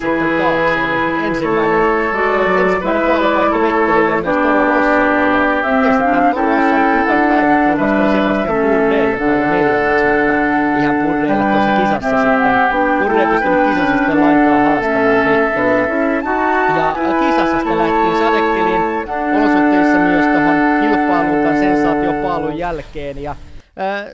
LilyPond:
<<
  \new Staff \with { instrumentName = "flute" } { \time 4/4 \tempo 4 = 85 b'2 cis''4 d''4 | e''8 d''8 cis''4 d''2 | e''8 f''8 g''4 fis''4 e''4~ | e''4 fis''2. |
g''4 e''8 fis''8 g''2 | fis''4 e''2 a''4 | gis''4 a''2 fis''4~ | fis''1 | }
  \new Staff \with { instrumentName = "oboe" } { \time 4/4 gis'2 a'2 | b'4 a'4 g'2~ | g'4 a'2 b'4 | a'1 |
b'4 g'4. a'8 b'4 | a'2. fis'4 | b'4 cis''2 a'4~ | a'1 | }
  \new Staff \with { instrumentName = "clarinet" } { \time 4/4 e'2. fis'4 | e'2 d'2 | c'8 d'8 e'4. d'4. | cis'4 d'2.~ |
d'4 c'4 d'8 e'8 d'4~ | d'4 cis'4 d'8 e'8 fis'4 | e'2. d'4~ | d'1 | }
  \new Staff \with { instrumentName = "bassoon" } { \time 4/4 e2 a4 gis8 fis8 | gis4 a4 b2 | c'4 cis'4 d'4 g4 | a4 d2. |
g4 c'4 b8 a8 b8 cis'8 | d'4 a4 b8 cis'8 dis'4 | e'4 a2 d'4~ | d'2 d2 | }
>>